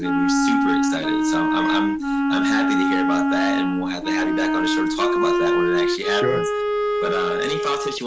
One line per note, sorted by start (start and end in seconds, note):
0.00 1.00 C#4
1.00 1.97 D#4
1.97 3.97 C#4
4.01 4.97 D#4
4.97 5.97 F4
6.00 7.98 G#4